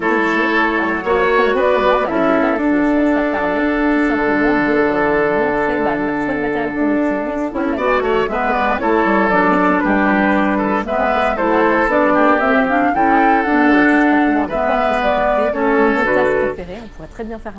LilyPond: <<
  \new Staff \with { instrumentName = "flute" } { \time 4/4 \tempo 4 = 116 cis''2. d''4 | e''4 fis''2.~ | fis''1~ | fis''1 |
e''8 d''8 cis''4 d''4 b'4~ | b'4 e''4 c''4 d''4 | e''8 f''8 g''4 fis''2 | e''4 d''4 cis''4 b'4 | }
  \new Staff \with { instrumentName = "oboe" } { \time 4/4 a'2 cis''4 b'4 | a'1~ | a'1~ | a'2. d''8 cis''8 |
b'4 a'2 g'4~ | g'8 a'8 b'4 a'4. g'8~ | g'4 a'2. | b'2 a'2 | }
  \new Staff \with { instrumentName = "clarinet" } { \time 4/4 e'2 fis'2 | e'4 d'2.~ | d'1~ | d'2~ d'8 e'8 fis'4 |
b4 e'4 d'2~ | d'4 b4 e'4 d'4 | c'8 d'8 e'4 d'2 | b2 cis'4 fis'4 | }
  \new Staff \with { instrumentName = "bassoon" } { \time 4/4 a2 ais4 b4 | cis'4 d'2. | d1~ | d4 d'4. cis'8 b8 a8 |
gis4 a8 g8 fis4 g4~ | g4 gis4 a4 b4 | c'4 cis'4 d'2 | gis2 a4 d4 | }
>>